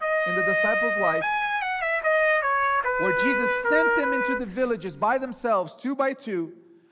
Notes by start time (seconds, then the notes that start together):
0.00 D#5
1.21 G#5
1.61 F#5
1.81 E5
2.03 D#5
2.42 C#5
2.84 B4
3.64 A#4
4.02 B4